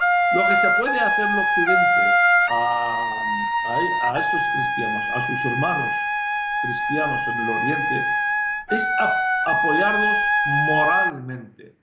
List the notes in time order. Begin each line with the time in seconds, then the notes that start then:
0.00 F5
0.84 G#5
1.66 F5
2.48 A#5
4.14 G#5
8.67 F#5
9.47 G#5